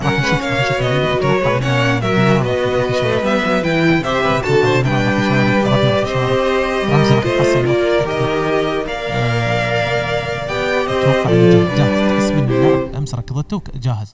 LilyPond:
<<
  \new Staff \with { instrumentName = "violin" } { \time 4/4 \tempo 4 = 149 fis''4 f''4 dis''4 cis''4 | fis''4 e''4 dis''2 | e''4 g''4 e''4 a''4 | g''2 d''4 dis''4~ |
dis''2. d''4 | dis''2 f''2~ | f''2 g''4 dis''4 | d''2. c''4 | }
  \new Staff \with { instrumentName = "violin" } { \time 4/4 ais'8 b'8 cis''4. b'8 ais'8 b'8 | cis''4 ais'4 b'2~ | b'2 c''8 b'8 a'8 c''8 | b'2. c''4~ |
c''4 ais'4 c''4 ais'4~ | ais'2 d''2~ | d''2. c''4 | a'4 b'2 g'4 | }
  \new Staff \with { instrumentName = "viola" } { \time 4/4 cis'4. fis'2~ fis'8 | cis'4 fis'2. | b4 e'4 g'4 fis'4 | d'2 g'2~ |
g'2 f'2 | g'2 ais'2~ | ais'2 g'2 | f'4 d'2 e'4 | }
  \new Staff \with { instrumentName = "cello" } { \time 4/4 fis8 gis8 ais4 b4 fis8 gis8 | ais4 fis4 b4. a8 | g8 fis8 e4 c4 d4 | g2. c'4~ |
c'4 g4 a4 ais4 | dis2 ais2~ | ais2 b4 c'4 | f4 g2 c4 | }
>>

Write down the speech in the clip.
راح نشوف راح نشوف لعيبة. أتوقع إن ديميران راح راح يشارك. خلي أتوقع ديميران راح يشارك رابيو راح يشارك رمزي راح يحصل وقت أكثر. أه، أتوقع انه جاه- جاهز. تحس بإن اللاعب أمس ركضته جاهز.